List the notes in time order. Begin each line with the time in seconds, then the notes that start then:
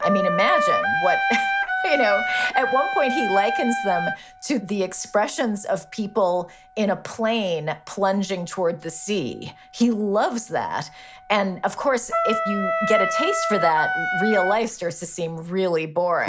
0.00 D5
0.83 G5
1.67 F#5
2.53 G5
4.18 F#5
12.11 E5
13.75 F#5